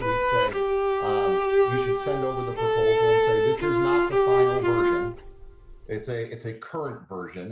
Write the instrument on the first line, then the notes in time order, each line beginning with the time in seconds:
violin
0.00 B4
0.52 G4
2.55 A4
3.61 F4
4.11 G4
4.62 F4